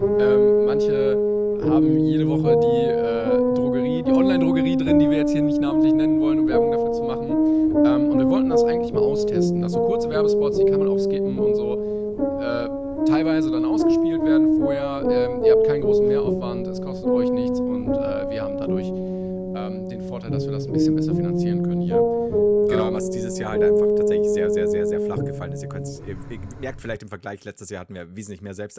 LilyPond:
\new Staff \with { instrumentName = "tuba" } { \time 4/4 \tempo 4 = 74 gis2 dis4 ais4 | b4 c'4 d'4 dis'4 | ais4 dis'8 d'8 c'8 ais8 gis8 f8 | ais8 gis8 g4 gis4 cis'4 |
dis'4 e'8 dis'8 cis'8 b8 a8 gis8 | fis4 b4 cis'4 fis4~ | fis4 cis8 dis8 f4 ais8 gis8 | fis4 gis2 cis4 | }